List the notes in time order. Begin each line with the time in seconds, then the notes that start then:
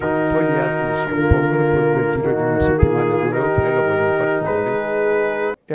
0.00 D#3 D#4 F#4 A#4
1.09 D3 A#3 F4
2.21 D#3 D#4 F#4
2.78 F4 G#4
3.32 D#4 G4 A#4
4.44 G#3 G#4 B4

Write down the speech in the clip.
poi gli altri gli si oppongono, poi nel giro di una settimana, due o tre lo vogliono far fuori e